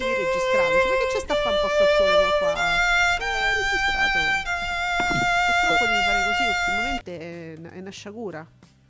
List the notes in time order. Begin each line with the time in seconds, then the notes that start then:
0.00 C5
1.29 D5
2.55 F5
3.19 G5
4.45 F5